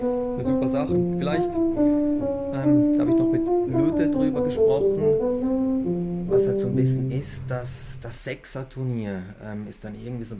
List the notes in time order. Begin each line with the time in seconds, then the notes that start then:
0.00 B3
0.44 C4
0.88 F3
1.32 F4
1.52 E4
1.76 D4
2.19 C#4
2.63 D4
3.06 E4
3.46 F4
3.73 E4
3.92 D4
4.13 C4
4.33 B3
4.56 A3
4.78 G3
4.99 A3
5.19 B3
5.41 C4
5.84 F3
6.29 G3
6.71 C3